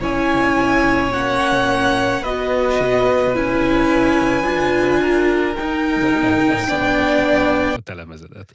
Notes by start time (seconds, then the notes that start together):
0.00 C#4 E4 C#5 G#5
1.12 A#3 C#4 F#5
2.22 B3 F#4 B4 D#5
3.34 C#4 E4 G#5
4.43 D4 F4
5.00 A#4
5.55 D#4 G5
6.67 B3 D4 D5